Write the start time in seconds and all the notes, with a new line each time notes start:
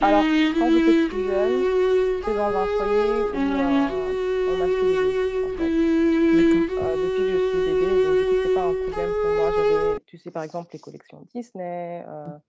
0.01 D#4
0.53 E4
1.11 F#4
2.22 G#4
3.33 C#4
3.89 F#4
5.58 E4
6.68 F#4
8.92 G#4